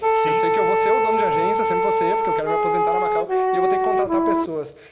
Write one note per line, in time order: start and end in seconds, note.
0.01 2.42 A4
2.42 3.23 G#4
3.25 4.05 F#4
4.05 4.46 E4